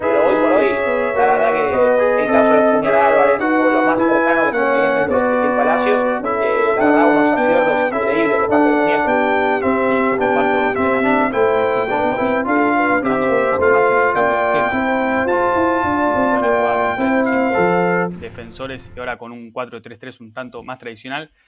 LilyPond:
<<
  \new Staff \with { instrumentName = "trumpet" } { \time 4/4 \tempo 4 = 106 e''2. dis''4~ | dis''4 e''4 fis''4 gis''4 | fis''4 d''2 e''4 | fis''4 g''4 e''4 fis''4 |
g''4 e''4 g''4 e''4 | g''2 f''4 e''4 | f''4 g''2 a''4~ | a''4 g''4. f''4. | }
  \new Staff \with { instrumentName = "horn" } { \time 4/4 b'4 cis''2 b'4 | dis''4 cis''4 b'2 | cis''4 b'2 a'4~ | a'4 b'4 a'2 |
g'1 | c''4 b'4 a'8 b'8 c''4~ | c''4 d''4 c''2 | d''2 c''2 | }
  \new Staff \with { instrumentName = "trombone" } { \time 4/4 gis'2 fis'4. gis'8 | a'4 gis'4 fis'4 e'4 | cis'4 fis'2 e'4 | d'2 e'4 d'4~ |
d'4 c'4 d'4 c'8 d'8 | e'4 d'8 e'8 f'4 g'4 | f'2 e'4 f'4~ | f'2 e'4 a'4 | }
  \new Staff \with { instrumentName = "tuba" } { \time 4/4 e'8 dis'8 cis'8 b8 ais4 b4 | c'4 cis'4 dis'4 e'4 | ais4 b2 cis'4 | d'4 b4 cis'4 d'4 |
b4 c'4 b4 c'4 | a4~ a16 b16 c'8 d'4 c'8 ais8 | a4 ais4 c'4 f'8 e'8 | d'8 c'8 ais4 c'4 f4 | }
>>